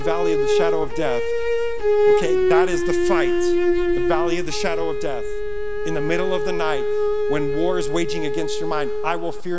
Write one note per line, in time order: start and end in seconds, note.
0.00 0.89 G#4
0.90 1.80 A#4
1.80 2.24 G#4
2.24 2.68 F#4
2.68 4.47 F4
4.49 9.40 G#4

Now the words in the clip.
valley of the shadow of death, Okay, that is the fight, the valley of the shadow of death. In the middle of the night, when war is waging against your mind, I will fear